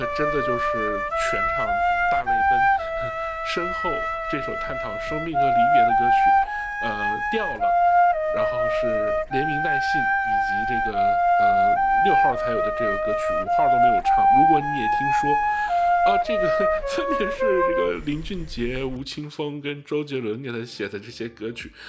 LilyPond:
\new Staff \with { instrumentName = "flute" } { \time 4/4 \tempo 4 = 107 d''2 e''4 f''4 | g''4 e''2.~ | e''4. f''4 g''4 gis''8~ | gis''4. f''4 dis''4.~ |
dis''8 g''2. f''8~ | f''4 g''4 dis''2 | f''4 g''4 gis''2 | f''4 dis''4 cis''4 c''4 | }